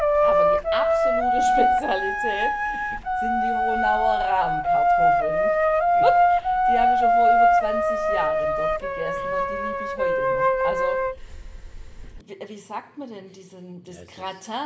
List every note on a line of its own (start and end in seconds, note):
0.00 0.59 D5
0.63 1.20 E5
1.20 1.80 F#5
1.80 2.99 G#5
3.03 4.63 F#5
4.63 5.21 F5
5.21 5.80 D#5
5.80 6.39 F5
6.42 7.01 F#5
7.01 7.60 F5
7.60 8.79 D#5
8.81 9.97 C#5
9.97 11.16 C5